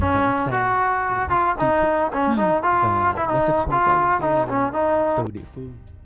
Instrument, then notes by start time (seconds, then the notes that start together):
trombone
0.00 C#4
0.51 F#4
1.29 F4
1.58 D#4
2.12 C#4
2.37 D#4
2.62 F4
3.16 E4
3.28 D#4
3.71 F4
4.21 D#4
4.48 C#4
4.72 D#4